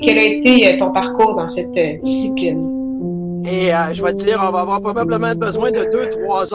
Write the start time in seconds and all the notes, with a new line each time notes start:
0.00 D4
0.49 C4
0.97 B3
2.02 C4
2.99 F3
3.97 G3
4.99 E3
5.51 A3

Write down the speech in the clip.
quel a été euh, ton parcours dans cette discipline? Et je vais te dire, on va avoir probablement besoin de deux, trois